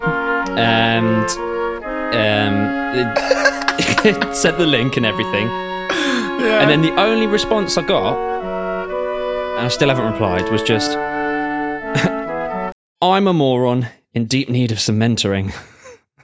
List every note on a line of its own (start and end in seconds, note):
0.00 0.43 A#3
0.00 0.92 C#4
0.00 0.46 F4
0.00 0.90 A#4
0.43 0.88 F#3
0.43 0.91 A#4
0.91 1.35 F3
0.91 1.82 F4
0.91 1.35 A4
0.91 1.34 C5
1.34 1.81 A#3
1.34 1.80 A#4
1.34 1.79 C#5
1.80 2.28 C4
1.80 2.26 D#4
1.80 4.06 G#4
1.80 2.25 D#5
2.26 4.06 C#4
2.26 3.18 C#4
2.26 4.86 F5
3.18 3.63 C#3
3.63 4.54 C#4
4.06 4.97 G#4
4.06 8.38 C#5
4.54 4.99 C#3
4.86 4.98 C#5
4.99 5.90 F#3
4.99 5.91 F#4
4.99 5.90 A#5
5.90 7.94 C#4
5.90 7.93 F4
5.90 7.95 G#5
7.93 8.40 A#3
7.93 9.74 F#4
7.93 8.39 F#5
8.39 8.86 F#3
8.39 8.88 A#4
8.39 8.84 E5
8.86 9.79 B3
8.86 10.24 B4
8.86 9.75 D5
9.75 10.20 G#3
9.75 10.68 E4
9.75 10.21 E5
10.20 10.66 A3
10.20 12.27 A4
10.20 10.67 C#5
10.66 11.80 D3
10.66 11.82 D4
10.66 11.79 F#5
11.79 12.24 A3
11.79 12.26 C#4
11.79 12.70 E5
12.24 12.47 E3
12.24 12.71 B3
12.24 12.48 G#4
12.48 12.72 F#3
12.48 12.71 A4